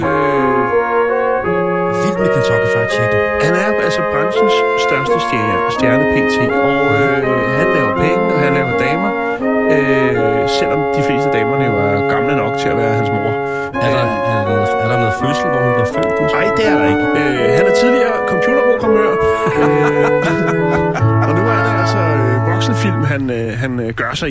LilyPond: <<
  \new Staff \with { instrumentName = "trumpet" } { \time 4/4 \tempo 4 = 83 cis''2. dis''4~ | dis''2 f''4 cis''4 | dis''4 f''4 dis''4 f''4~ | f''4 dis''4 f''2~ |
f''2. gis''4 | fis''4 d''4 e''4 fis''4 | e''4 d''4 cis''4 b'4~ | b'4 a'2. | }
  \new Staff \with { instrumentName = "horn" } { \time 4/4 gis'4 ais'8 c''8 cis''2 | c''2. ais'4 | gis'2. a'4 | ais'4 gis'2.~ |
gis'2. cis''4~ | cis''4 b'4 a'2 | b'2~ b'8 a'4. | gis'4 e'2. | }
  \new Staff \with { instrumentName = "trombone" } { \time 4/4 f'4. fis'8 gis'4 ais'4 | gis'2 f'2 | dis'4 cis'4 c'2 | cis'4 dis'4 cis'2~ |
cis'2. f'4 | fis'2 e'4 d'8 cis'8 | b2 cis'8 e'8 fis'8 b8 | e'8 d'8 cis'2. | }
  \new Staff \with { instrumentName = "tuba" } { \time 4/4 cis'8 c'8 ais4 f4 fis4 | gis2 a4 ais4 | c'4 cis'4 gis8 fis8 f4 | ais4 c'4 cis'2 |
cis2. cis'4 | ais4 b4 cis'4 d'4 | gis2 a4 d4 | e4 a,2. | }
>>